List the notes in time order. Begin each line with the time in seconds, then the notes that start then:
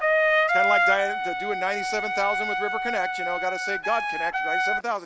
0.00 D#5
0.48 F5
0.97 F#5
3.82 G#5
4.33 F#5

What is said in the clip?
It's kind of like doing 97,000 with River Connect. You know, got to say God Connect, 97,000.